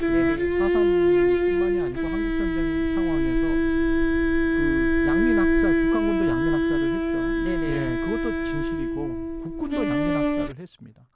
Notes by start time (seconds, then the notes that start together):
0.00 E4
0.38 F4
1.95 E4
9.70 D4